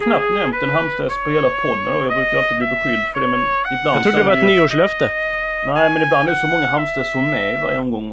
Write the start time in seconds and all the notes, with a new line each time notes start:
0.00 G#4
0.51 B4
1.08 C#5
2.09 D#5
2.61 E5
3.14 C#5
3.64 F#5
4.29 E5
4.69 D#5
5.74 G#5
6.27 F#5
6.77 E5